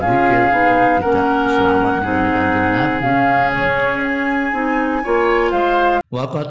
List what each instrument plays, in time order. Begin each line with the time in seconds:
0.00 bassoon C#4, clarinet F4, oboe G#4, flute F5
0.49 bassoon B3, clarinet D#4
1.00 bassoon A#3, clarinet C#4, oboe A#4, flute F#5
2.01 bassoon C4, clarinet D#4, oboe G#4
3.00 clarinet C#4, bassoon C#4, flute F5
3.52 flute C#5
4.03 flute G#5
4.52 bassoon C4, clarinet D#4
5.03 bassoon A#3, clarinet F4, oboe C#5
5.50 bassoon G#3, oboe C5, flute F5